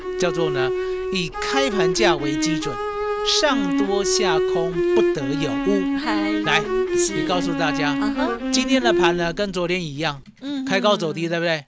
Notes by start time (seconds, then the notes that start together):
0.00 F#4
1.33 G#4
1.72 F#4
1.96 F4
2.19 D#4
2.61 G#4
3.46 C#4
3.86 F#4
4.74 F4
5.17 C#4
6.01 D#4
6.43 G#4
6.65 F#4
6.87 F4
7.08 D#4
7.31 C#4
8.15 C4
8.26 A#3
8.39 C4
8.81 F4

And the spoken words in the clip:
叫做呢以开盘价为基准，上多下空不得有误。嗨，来，是你告诉大家，啊哈，今天的盘呢跟昨天一样，嗯开高走低，对不对？